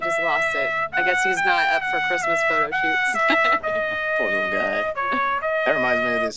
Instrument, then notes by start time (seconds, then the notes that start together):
trumpet
0.00 E5
0.91 F#5
1.36 G5
1.81 F#5
2.22 E5
2.71 F#5
3.14 E5
3.63 D#5
4.95 C#5
5.41 D#5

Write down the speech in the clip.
just lost it. I guess he's not up for Christmas photo shoots. Poor little guy. That reminds me of this